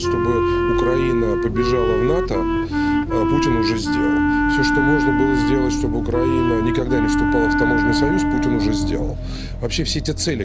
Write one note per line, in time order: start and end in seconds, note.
0.00 1.52 F4
1.52 2.28 F#4
2.29 2.67 E4
2.68 3.06 D4
3.06 3.81 E4
3.81 6.09 D4
6.10 6.85 E4
6.85 9.12 D4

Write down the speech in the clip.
чтобы Украина побежала в НАТО, э, Путин уже сделал. Все, что можно было сделать, чтобы Украина никогда не вступала в таможенный союз, Путин уже сделал. Вообще все те цели,